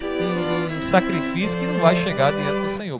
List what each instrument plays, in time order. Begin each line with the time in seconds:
0.00 cello B3, viola E4, violin G4 D5
0.33 viola D4, violin F4
0.68 cello C4, viola C4, violin E4 E5
1.39 cello F3, viola A4, violin C5 D5
2.07 cello G3, viola G4, violin B4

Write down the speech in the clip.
um, um, sacrifício que não vai chegar diante do Senhor.